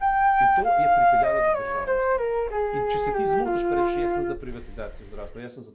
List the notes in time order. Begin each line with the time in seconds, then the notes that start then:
0.00 G5
0.64 F5
1.23 D#5
1.54 C#5
1.86 C5
2.18 A#4
2.50 G#4
3.13 G4
3.45 F4